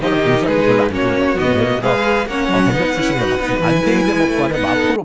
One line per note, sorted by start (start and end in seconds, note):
0.00 0.45 D#3
0.00 0.90 D#4
0.00 0.46 G4
0.00 0.45 D#5
0.45 0.90 G#3
0.45 0.91 G#4
0.45 0.90 B4
0.90 1.36 A#3
0.90 1.35 C#4
0.90 1.82 F#4
0.90 1.38 C#5
1.35 1.80 B3
1.35 1.56 B3
1.35 1.82 D#5
1.56 1.78 A#3
1.80 2.26 G#3
1.80 2.25 G#4
1.80 2.27 B4
1.80 2.27 F5
2.26 2.48 A#3
2.26 2.72 C#4
2.26 2.73 C#5
2.26 3.62 F#5
2.48 2.70 F#3
2.72 2.94 B3
2.72 2.94 D#4
2.72 4.72 B4
2.94 3.17 C#4
2.94 3.17 E4
3.17 3.39 D#4
3.17 3.39 F#4
3.39 3.59 B3
3.39 3.62 D#4
3.59 3.81 E3
3.59 4.53 E4
3.59 4.52 G#5
3.84 4.07 F#3
4.07 4.27 G#3
4.27 4.49 A3
4.51 4.96 B3
4.51 4.96 D#4
4.51 4.96 F#5
4.72 4.95 A4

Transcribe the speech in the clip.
거는 보수한테 별로 안 좋은 것 같습니다. 예. 예를 들어 어, 검사 출신이에 마침 안대희 대법관을 마포로